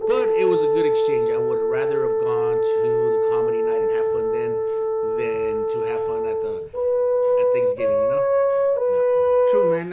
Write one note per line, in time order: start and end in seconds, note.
0.00 6.72 A4
6.73 7.77 B4
7.77 8.76 C#5
8.76 9.79 B4